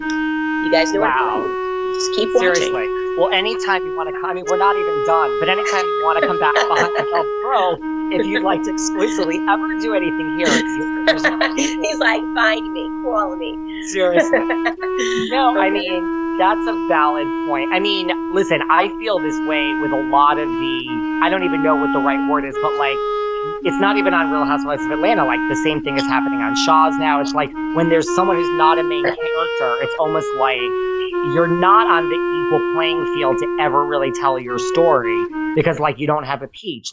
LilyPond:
\new Staff \with { instrumentName = "clarinet" } { \time 4/4 \tempo 4 = 54 dis'4 fis'2. | gis'2. dis'4~ | dis'1~ | dis'8. e'8 fis'8 dis'8 e'4.~ e'16~ |
e'4~ e'16 dis'4 e'8 dis'8 cis'8.~ | cis'16 gis'4 cis'4 dis'4 cis'8.~ | cis'8. dis'8 f'4 ais'8. gis'8 fis'8 | f'2. fis'8 f'16 dis'16 | }